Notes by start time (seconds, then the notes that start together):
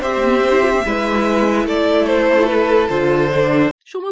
0.00 C4 G4 C5 E5
0.85 G#3 E4 B4
1.65 A3 A4 D5
2.07 C5
2.47 B4
2.89 D3 F4 C5
3.31 D4